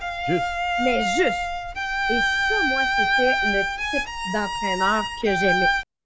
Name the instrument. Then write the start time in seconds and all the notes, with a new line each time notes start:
violin
0.00 F5
1.74 G5
3.77 G#5
4.06 A#5
5.25 G5